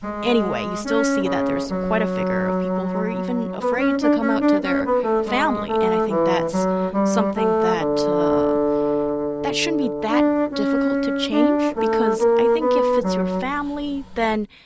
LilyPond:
\new Staff \with { instrumentName = "bassoon" } { \time 4/4 \tempo 4 = 143 gis2 cis'4 cis4 | fis1~ | fis8 b8 cis'8 d'8 cis'8 d'8 cis'8 b8 | a8 gis4 a4 e4 fis8~ |
fis8 g4 a4 d4.~ | d1 | d'4 cis'2 d'4 | a4 ais4 b4 fis4 | }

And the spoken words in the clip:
anyway, you still see that there's quite a figure of people who are even afraid to come out to their family, and I think that's something that uh, that shouldn't be that difficult to change because I think if it's your family, then